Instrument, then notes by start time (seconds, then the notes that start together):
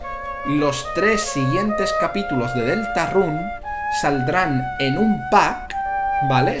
flute
0.02 C#5
0.83 D#5
1.25 C#5
1.67 D#5
2.05 F5
3.63 G#5
4.03 F#5
5.70 G5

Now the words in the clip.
Los tres siguientes capítulos de Delta Run saldrán en un pack, ¿vale?